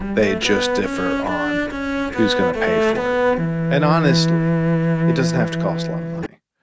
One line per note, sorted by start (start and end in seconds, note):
0.00 0.19 G3
0.21 0.42 A3
0.43 0.84 B3
0.84 1.26 C#4
1.27 1.69 D4
1.70 2.12 C#4
2.13 2.54 B3
2.54 2.96 A3
2.96 3.37 B3
3.37 6.22 E3